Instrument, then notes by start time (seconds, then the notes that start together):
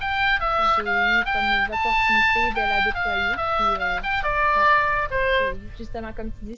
oboe
0.00 G5
0.40 E5
0.85 F5
1.25 G5
1.72 A5
2.54 G5
2.94 F5
3.36 E5
3.79 F5
4.03 G5
4.23 D5
5.10 C5